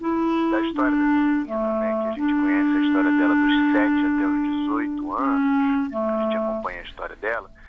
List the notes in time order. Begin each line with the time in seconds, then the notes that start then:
0.00 E4
0.72 D4
1.46 A3
2.16 D4
5.18 C#4
5.90 A3